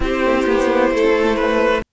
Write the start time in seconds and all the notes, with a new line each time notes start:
0.00 C4 E4 G4 C5
0.46 B3
0.91 A3 A4
1.35 B4